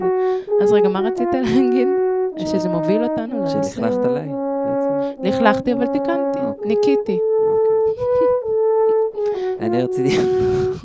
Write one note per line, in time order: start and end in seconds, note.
0.00 0.45 F#4
0.47 0.94 G#4
0.95 1.17 F#4
1.17 1.39 F4
1.39 2.32 F#4
2.32 3.26 D#4
3.26 3.73 C#4
3.76 4.21 B3
4.21 5.15 C#4
5.16 5.63 C4
5.63 6.57 C#4
6.58 7.04 G#4
7.05 7.97 A4
7.97 8.41 B4
8.41 9.12 A4
9.13 9.34 G#4
9.34 9.57 F#4
9.60 9.82 F4
9.82 10.76 F#4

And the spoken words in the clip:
זה. אז רגע, מה רצית להגיד? שזה מוביל אותנו לנושא. שלכלכת עליי, בעצם? לכלכתי, אבל תיקנתי, אוקיי. ניקיתי. אוקיי. אני רציתי